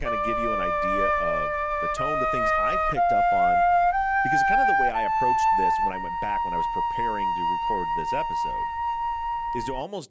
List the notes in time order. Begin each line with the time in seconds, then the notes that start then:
0.04 D5
1.95 D#5
2.95 F5
3.92 G5
4.92 A5
5.90 A#5